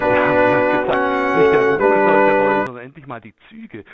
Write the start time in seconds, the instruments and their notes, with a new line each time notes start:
0.00 tuba B3, trombone D4, horn F#4, trumpet B4
0.90 trombone C#4, trumpet F#5
1.34 tuba A3
1.78 tuba G3, trombone D4, horn B4, trumpet B4